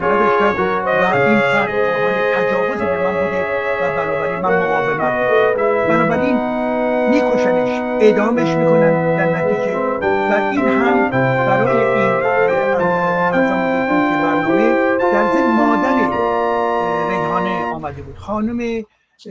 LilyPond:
<<
  \new Staff \with { instrumentName = "trumpet" } { \time 4/4 \tempo 4 = 108 cis''4. dis''8 f''4 dis''4~ | dis''4 e''2. | fis''4 dis''4 e''4 fis''4~ | fis''2. e''4~ |
e''2 g''4 e''8 f''8 | g''4 e''4 f''8 g''8 a''4 | g''2. a''4~ | a''4 ais''2. | }
  \new Staff \with { instrumentName = "horn" } { \time 4/4 gis'4 ais'8 c''8 cis''4 c''4~ | c''4 cis''2.~ | cis''4 b'2.~ | b'1~ |
b'2. g'4 | c''1~ | c''4. b'8 c''2 | d''1 | }
  \new Staff \with { instrumentName = "trombone" } { \time 4/4 f'4 fis'4 gis'2~ | gis'1 | fis'2 e'4 dis'4~ | dis'2. b4~ |
b4. c'8 d'4 c'8 d'8 | e'8 f'8 g'4 a'8 g'8 f'4 | e'4 f'4 g'4 f'4~ | f'1 | }
  \new Staff \with { instrumentName = "tuba" } { \time 4/4 cis'4 fis4 cis4 gis4~ | gis4 cis'2. | ais4 b8 a8 gis8 e8 b4~ | b2. e4~ |
e4 gis4 g4 c'4 | c4 ais4 a8 g8 f4 | c'4 d'4 e'4 f'8 e'8 | d'8 c'8 ais2. | }
>>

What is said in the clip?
نداشتم و این فرد خواهان تجاوز به من بوده و بنابراین من مقاومت می‌کنم. بنابراین میکشنش اعدامش می‌کنن در نتیجه و این هم برای این ارزم حضورتون که برنامه در ضمن مادر ریحانه آمده بود. خانم